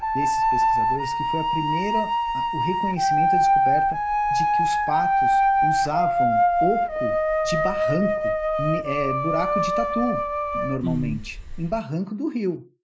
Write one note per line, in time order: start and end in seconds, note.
0.00 0.97 A5
0.97 2.94 A#5
2.95 3.92 G5
3.92 4.89 G#5
4.89 5.87 G5
5.92 6.88 F5
6.88 8.83 D#5
8.83 10.80 D5